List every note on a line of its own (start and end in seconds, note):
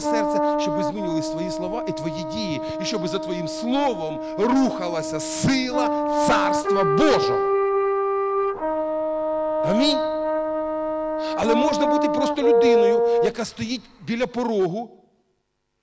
0.00 0.94 D4
0.94 5.70 D#4
5.70 6.64 D4
6.64 8.55 G4
8.58 11.43 D#4
11.43 12.38 D4
12.38 13.33 A#3